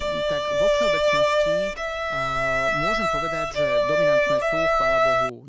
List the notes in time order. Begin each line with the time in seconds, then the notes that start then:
0.00 D5
1.76 E5
3.55 D5
4.41 E5